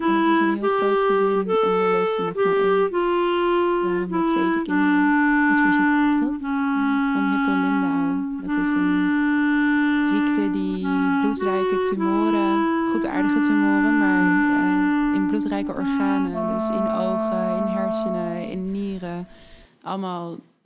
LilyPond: \new Staff \with { instrumentName = "clarinet" } { \time 4/4 \tempo 4 = 103 e'4 g'4. a'4. | g'4 f'2 e'4 | d'2. cis'4~ | cis'2~ cis'8 d'4.~ |
d'2~ d'8 cis'4 fis'8~ | fis'8 e'2 d'4.~ | d'2. cis'4 | a1 | }